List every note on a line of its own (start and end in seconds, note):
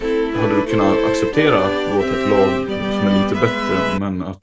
0.00 1.30 A3
0.00 0.32 C4
0.00 0.67 E4
0.00 0.32 A4
0.33 0.66 D4
0.33 0.66 B4
0.66 1.32 E4
0.66 1.34 A4
0.66 1.33 C5
1.30 1.97 B3
1.30 1.98 D4
1.30 3.34 G4
1.30 1.98 D5
1.98 2.66 C4
1.98 2.65 E5
2.67 3.33 G3
2.67 3.98 B3
2.67 3.33 D5
3.33 3.98 G#3
3.33 3.98 B4
3.33 3.98 E5